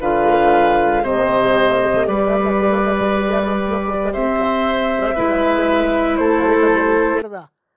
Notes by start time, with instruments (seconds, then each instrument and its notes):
0.00 bassoon D3, clarinet F4, oboe B4, flute F5
1.02 bassoon C3, clarinet G4, oboe C5, flute D#5
2.07 bassoon G3, oboe B4, flute D5
4.12 bassoon C4, oboe C5, flute E5
5.15 bassoon G#3, clarinet E4, oboe B4
6.16 bassoon A3, oboe A4, flute C5